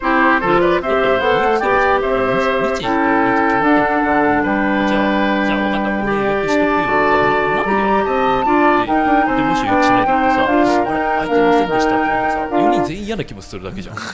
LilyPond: <<
  \new Staff \with { instrumentName = "flute" } { \time 4/4 \tempo 4 = 149 c''4. d''8 e''4 fis''4 | g''4 e''2 g''4~ | g''4 fis''2 g''4~ | g''1 |
a''2. ais''4 | a''2 g''4 gis''4 | g''2 f''4 g''4 | f''4 g''2 f''4 | }
  \new Staff \with { instrumentName = "oboe" } { \time 4/4 g'4 a'8 b'8 c''2 | d''4 c''2 a'4~ | a'2. b'4~ | b'2. d''4~ |
d''1 | dis''4 d''4 ais'4 c''4 | d''4 c''4. ais'4.~ | ais'1 | }
  \new Staff \with { instrumentName = "clarinet" } { \time 4/4 e'4 f'4 g'4 a'4 | g'2. e'4~ | e'4 d'2.~ | d'2. g'4~ |
g'4 fis'2 g'4~ | g'4 f'4 dis'2 | d'4 dis'4 f'4 dis'4 | d'4 dis'2 f'4 | }
  \new Staff \with { instrumentName = "bassoon" } { \time 4/4 c'4 f4 c'4 b8 a8 | b4 c'2 cis'4~ | cis'4 d'4 d4 g4~ | g1 |
d'4 d2 g4 | c'4 d'4 dis'8 d'8 c'4 | b4 c'4 d'4 dis'4 | ais4 dis4 dis'4 d'4 | }
>>